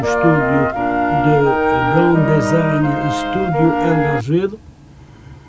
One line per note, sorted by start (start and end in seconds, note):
0.00 0.70 A#3
0.00 0.36 A#3
0.00 0.74 F4
0.00 0.37 D5
0.36 0.71 C4
0.36 0.72 D#5
0.72 1.40 A#2
0.72 1.44 D4
0.72 2.82 A#4
0.72 1.41 F5
1.40 2.10 D#3
1.40 1.78 D#4
1.40 2.12 G5
1.78 2.11 D4
2.11 2.79 G3
2.11 3.50 D#4
2.11 2.82 D#5
2.79 3.49 G#3
2.79 3.51 C5
2.79 4.21 F5
3.52 4.21 A#3
3.52 4.21 D4
3.52 3.87 A#4
3.88 4.21 G#4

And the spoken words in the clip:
estúdio de Brown Design Studio El Azevedo,